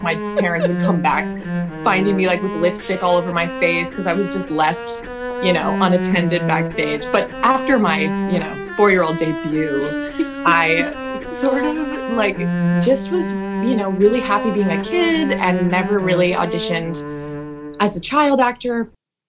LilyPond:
\new Staff \with { instrumentName = "cello" } { \time 4/4 \tempo 4 = 107 gis4 f4 g8 f8 dis4 | gis4 ais4 c'4 cis'4 | ais4 b4 g8 fis8 e4 | a8 b8 c'4 g4 g'8 f'8 |
e'4 d'4 cis'4 d'8 c'8 | b4 c'4 f4 g4~ | g4 c'4 g8 a8 g8 fis8 | g8 e8 a4 d2 | }